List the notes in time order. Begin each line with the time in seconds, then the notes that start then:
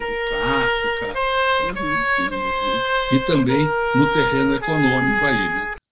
0.00 A#4
1.14 C5
1.75 C#5
2.30 C5
3.48 A#4
4.60 G#4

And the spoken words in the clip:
para a África uhum. e, e, e, também no terreno econômico uhum. aí, né?